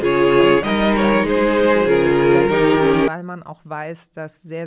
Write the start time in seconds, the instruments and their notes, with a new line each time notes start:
0.00 cello C#3, viola F4, violin G#4 C#5
0.62 cello G3, viola D#4, violin A#4 D#5
0.95 violin C#5
1.23 cello G#3, violin G#4 C5
1.85 cello C#3, viola F4, violin A#4
2.49 cello D#3, viola D#4, violin G4
2.79 viola C#4